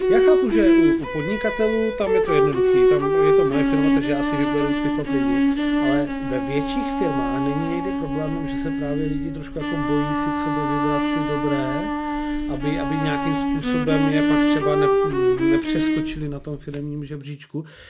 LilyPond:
\new Staff \with { instrumentName = "viola" } { \time 4/4 \tempo 4 = 119 fis'4 e'4 b'2 | a'8 g'8 fis'4 g'4 cis'4 | d'2 cis'4 d'4 | cis'1~ |
cis'2. d'4~ | d'1~ | d'4 cis'2 b8 cis'8 | d'4 g'4 fis'8 e'8 dis'4 | }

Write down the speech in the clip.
Já chápu, že u, u podnikatelů tam je to jednoduchý, tam je to moje firma, takže já si vyberu ty top lidi, ale ve větších firmách není někdy problémem, že se právě lidi trošku jako bojí si k sobě vybrat ty dobré, aby, aby nějakým způsobem je pak třeba ne, nepřeskočili na tom firmním žebříčku.